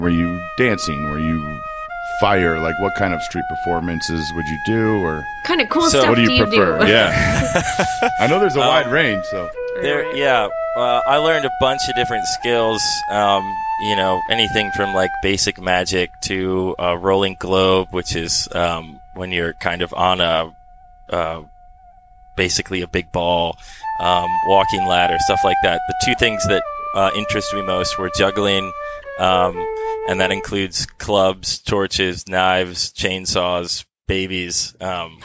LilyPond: \new Staff \with { instrumentName = "flute" } { \time 4/4 \tempo 4 = 63 dis''2 f''4. fis''8 | gis''2 dis''4 e''4 | fis''4 dis''4 b'4 e''4 | fis''4 gis''4 a''4 g''4 |
fis''1~ | fis''1~ | fis''4 a''4 g''4 fis''8 e''8 | d''2~ d''8 cis''16 b'16 a'4 | }